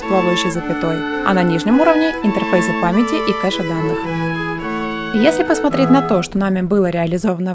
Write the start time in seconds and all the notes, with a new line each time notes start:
0.00 A3 E4 C#5 A5
0.54 D4 A4 F#5
1.11 C4
1.66 B3 B4 G#5
2.09 E4
2.21 A3 C#5 A5
2.92 A4 D5 B5
3.48 G#3 E4 B4
3.75 F#3 A4
3.93 A5
4.03 E3 B4 G#5
4.34 G#4
4.59 A3 C#5 F#5
5.14 B3 D#4 B4
5.45 A4
5.70 E3 B3 G#4 E5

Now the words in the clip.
с плавающей запятой, а на нижнем уровне интерфейсы памяти и кэша данных. Если посмотреть на то, что нами было реализовано